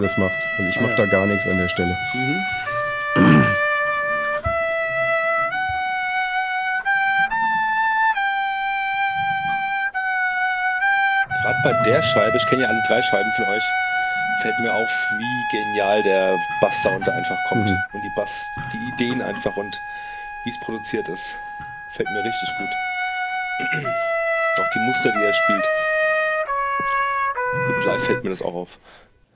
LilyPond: \new Staff \with { instrumentName = "trumpet" } { \time 4/4 \tempo 4 = 68 e''2 fis''4 d''4~ | d''4 e''4~ e''16 fis''4. g''16~ | g''16 a''4 g''2 fis''8.~ | fis''16 g''8 fis''8 e''4 fis''4.~ fis''16~ |
fis''4~ fis''16 gis''2 fis''8.~ | fis''16 gis''2.~ gis''8.~ | gis''4 fis''2 e''4 | fis''8 e''8 dis''4 cis''4 b'4 | }